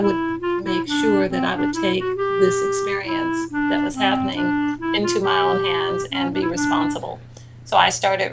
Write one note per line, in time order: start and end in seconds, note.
0.00 0.39 E4
0.39 0.61 F4
0.63 0.84 E4
0.86 1.27 D4
1.27 1.49 C4
1.54 1.73 D4
1.73 1.94 E4
1.97 2.15 F#4
2.15 3.03 G4
3.04 3.48 E4
3.50 3.92 D4
3.92 4.33 C4
4.33 4.77 D4
4.78 5.00 E4
5.01 5.20 F4
5.20 6.08 G4
6.09 6.31 C#4
6.31 6.41 D4
6.41 6.52 E4
6.53 6.97 D4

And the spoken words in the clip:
would make sure that I would take this experience that was happening into my own hands and be responsible. So I started